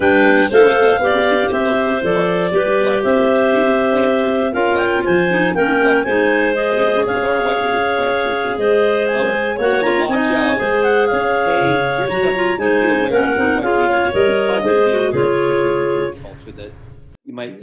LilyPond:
<<
  \new Staff \with { instrumentName = "clarinet" } { \time 4/4 \tempo 4 = 119 g''4 f''2 e''4 | d''2 e''2~ | e''4 f''8 g''8 gis''4 g''4 | gis''4 dis''4 f''2~ |
f''4 dis''4 gis''4 fis''8 ais''8 | gis''4. fis''8 f''2 | ais''4 gis''4 fis''4 f''4 | dis''2 cis''2 | }
  \new Staff \with { instrumentName = "clarinet" } { \time 4/4 b'4 c''4 d''4 c''4~ | c''4 b'4 c''2~ | c''4 ais'4 c''4 ais'4 | c''2 cis''2~ |
cis''4 c''2 cis''4 | dis''4 c''4 cis''2~ | cis''4 c''4 ais'4 gis'8 cis''8~ | cis''4 c''4 gis'2 | }
  \new Staff \with { instrumentName = "clarinet" } { \time 4/4 d'4 a'4 g'2 | a'4 g'2.~ | g'4 f'4. dis'8 cis'4 | dis'4 gis'2.~ |
gis'2. fis'8 f'8 | dis'4 gis'2. | fis'8 f'8 dis'4 cis'8 dis'8 f'4 | ais'4 gis'8 fis'8 f'2 | }
  \new Staff \with { instrumentName = "tuba" } { \time 4/4 g4 a4 b4 c'4 | f4 g4 c'2~ | c'4 cis'4 f4 ais4 | gis2 cis'2~ |
cis'4 gis2 ais4 | c'4 gis4 cis'4 cis4 | fis4 gis4 ais8 c'8 cis'4 | g4 gis4 cis2 | }
>>